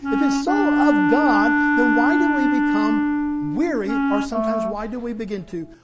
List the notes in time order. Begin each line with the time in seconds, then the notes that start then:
0.00 C#4
0.43 D4
3.83 C#4
4.29 A3